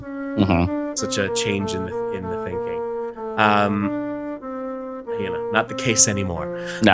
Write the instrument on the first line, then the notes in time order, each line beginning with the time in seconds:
bassoon
0.00 C#4
0.64 D4
0.96 C4
1.25 A#3
1.58 A3
1.89 A#3
2.21 A3
2.50 A#3
3.14 A3
3.80 D4
4.40 C4
5.06 A#3
5.66 C4
6.34 F3